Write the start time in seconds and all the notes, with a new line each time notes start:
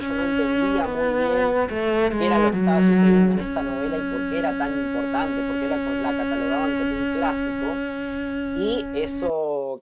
0.00 C#4
0.85 B3
1.69 A3
2.11 G#3
2.52 F#3
3.39 C#4